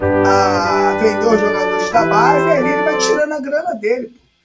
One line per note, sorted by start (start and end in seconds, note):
0.00 0.62 G2
0.00 0.62 B3
0.00 0.64 D4
0.00 0.63 G4
0.62 1.27 G3
0.62 1.90 D4
0.62 1.28 G4
0.62 1.28 B4
1.29 1.93 F#3
1.29 1.94 A4
1.29 1.93 D5
1.90 2.59 E3
1.90 2.55 E4
1.90 2.56 G4
1.90 2.25 B4
2.25 2.56 C5
2.56 3.21 F#3
2.56 2.90 D4
2.56 3.21 A4
2.56 3.21 D5
2.90 3.21 C4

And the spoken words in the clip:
a vender os jogadores da base, e ali ele vai tirando a grana dele.